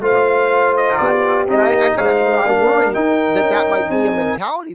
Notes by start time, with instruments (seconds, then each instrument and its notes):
0.00 tuba A3, trombone F4, horn C5, trumpet F5
0.76 trumpet D#5
0.97 tuba B3, horn G4, trumpet D5
1.47 tuba C4, trombone D#4, trumpet D#5
1.69 tuba A#3
1.96 tuba G#3, horn C5, trumpet F5
2.45 tuba A#3, trombone D4, horn A#4
2.93 trombone D#4, tuba D#4, trumpet G5
3.40 tuba C#4
3.89 tuba C4, horn G#4, trumpet G#5
4.13 horn A#4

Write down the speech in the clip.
from me. Uh, and I, I kind of, you know, I worry that that might be a mentality